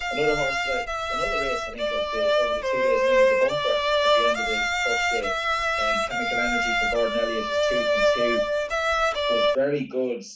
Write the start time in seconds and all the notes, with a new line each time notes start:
0.00 F5
0.86 E5
1.77 D5
2.62 C5
3.48 D5
4.34 F5
5.22 E5
6.09 F5
6.94 D5
8.70 E5
9.15 D5